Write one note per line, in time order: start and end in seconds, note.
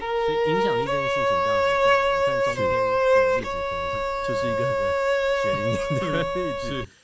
0.00 0.86 A#4
0.86 2.56 C#5
2.56 3.41 C5
3.43 6.85 C#5